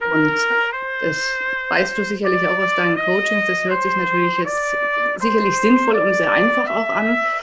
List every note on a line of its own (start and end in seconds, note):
0.00 0.72 A#4
0.72 2.20 C5
2.23 2.95 D5
2.95 3.69 D#5
3.69 4.43 C5
4.44 5.18 D5
5.20 5.93 C5
5.93 6.66 D5
6.66 7.40 E5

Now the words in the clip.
Und das weißt du sicherlich auch aus deinen Coachings. Das hört sich natürlich jetzt sicherlich sinnvoll und sehr einfach auch an,